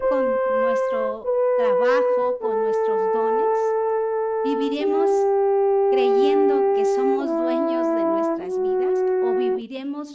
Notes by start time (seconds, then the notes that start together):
0.00 C5
1.23 B4
2.41 A4
4.79 G4
7.19 E4
8.39 F#4